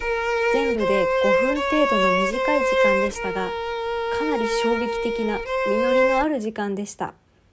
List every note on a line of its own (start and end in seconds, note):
0.00 0.77 A#4
0.78 1.55 C5
1.55 2.32 C#5
2.32 3.10 C5
3.14 5.45 A#4
5.45 6.23 C5